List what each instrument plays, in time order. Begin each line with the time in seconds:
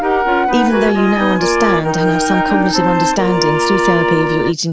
0.00 bassoon D#4, clarinet G4, oboe A#4, flute F#5
0.25 bassoon C#4, clarinet F4
0.46 bassoon B3, clarinet D#4, oboe B4
0.68 bassoon A#3, clarinet F#4, flute G#5
0.93 bassoon G#3, clarinet F4, oboe D#5
1.16 bassoon B3, clarinet D#4
1.36 bassoon A#3, clarinet F4, oboe D5
1.82 bassoon D#3, clarinet D#4, oboe A#4, flute G5
2.27 bassoon D#4
2.48 bassoon D4
2.72 bassoon C4, oboe C5, flute A5
3.16 bassoon A#3, clarinet F4, oboe D5, flute A#5